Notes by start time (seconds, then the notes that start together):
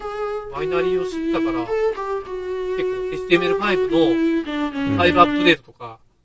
0.00 G#4
0.56 F#4
1.11 E4
1.66 A4
1.95 G4
2.26 F#4
3.33 G4
3.63 F#4
3.88 E4
4.45 D4
4.72 C#4
5.01 D4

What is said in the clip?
バイナリーを知ったから、結構 HTML5 の あのうんファイルアップデートとか、